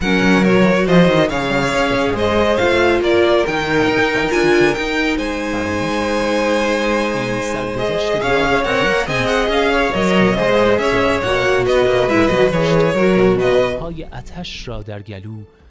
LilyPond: <<
  \new Staff \with { instrumentName = "violin" } { \time 4/4 \tempo 4 = 139 fis''4 cis''4 dis''4 f''4~ | f''4 dis''4 f''4 d''4 | g''2 gis''4 g''4 | gis''1~ |
gis''2 dis''4 f''4 | fis''4 gis''8 fis''8 f''4 dis''4~ | dis''4 e''4 fis''4 dis''4 | e''8 dis''8 cis''2 dis''4 | }
  \new Staff \with { instrumentName = "violin" } { \time 4/4 ais'2 c''4 cis''4~ | cis''4 c''2 ais'4~ | ais'1 | c''1~ |
c''2. cis''4~ | cis''4 dis''4. cis''4. | c''4 cis''2 b'4~ | b'2 ais'4 b'4 | }
  \new Staff \with { instrumentName = "viola" } { \time 4/4 cis'4 fis'2 gis'4~ | gis'2 f'2 | dis'2 f'4 dis'4~ | dis'1~ |
dis'2 gis'2 | ais'4 gis'2 ais'4 | gis'2 fis'2 | e'8 fis'8 gis'4 fis'2 | }
  \new Staff \with { instrumentName = "cello" } { \time 4/4 fis2 f8 dis8 cis4 | cis'4 gis4 a4 ais4 | dis4 dis'4 d'4 dis'4 | gis1~ |
gis2. cis'4 | c'8 ais8 c'4 cis'4 fis4 | gis4 cis'4 ais4 b8 ais8 | gis8 fis8 e4 fis4 b,4 | }
>>